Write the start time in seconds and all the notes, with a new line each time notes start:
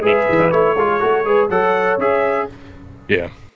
0.00 G#3 G#4 B4 E5
0.29 E3
0.50 A3 E4 C#5
0.74 G#3 F4 A4
0.88 G#4
0.99 A3 F#4 A4
1.24 G#3 G#4 B4
1.49 F#3 A4 C#5 F#5
1.98 C#4 G#4 E5